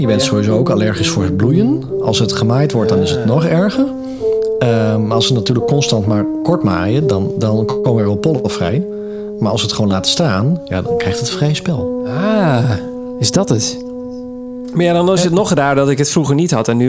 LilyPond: \new Staff \with { instrumentName = "tuba" } { \time 4/4 \tempo 4 = 129 c'4 f4 e8 d8 c4 | g2 a4 b4 | c'4 a4 ais4 g4 | ais4 dis'2 g4 |
gis1~ | gis4~ gis16 cis'2 ais8.~ | ais16 fis4 b2~ b8.~ | b1 | }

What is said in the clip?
Je bent Ja. sowieso ook allergisch voor het bloeien. Als het gemaaid wordt, dan is het nog erger. Ehm, als ze natuurlijk constant maar kort maaien, dan, dan komen er wel pollen vrij. Maar als het gewoon laten staan, ja, dan krijgt het vrij spel. Ah, is dat het? Maar ja, dan is het nog raar dat ik het vroeger niet had en nu